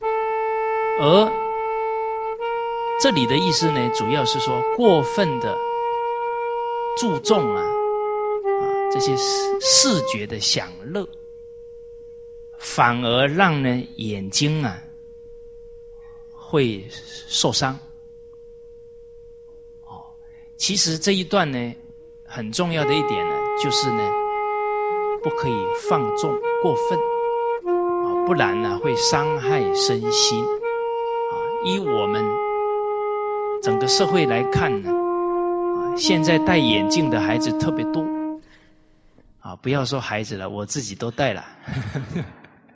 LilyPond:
\new Staff \with { instrumentName = "saxophone" } { \time 4/4 \tempo 4 = 50 a'2 ais'4 a'4 | ais'2 gis'4 g'4 | c''8 ais'2.~ ais'8~ | ais'1~ |
ais'2. gis'4~ | gis'4 ais'8 gis'8 ais'4 f'4 | ais'8 g'8 gis'8 ais'4 gis'4. | g'4 f'4 dis'2 | }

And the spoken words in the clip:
而这里的意思呢，主要是说过分的注重啊啊这些视视觉的享乐，反而让呢眼睛啊会受伤。哦，其实这一段呢很重要的一点呢，就是呢不可以放纵过分啊，不然呢会伤害身心啊。依我们。整个社会来看呢，啊，现在戴眼镜的孩子特别多，啊，不要说孩子了，我自己都戴了。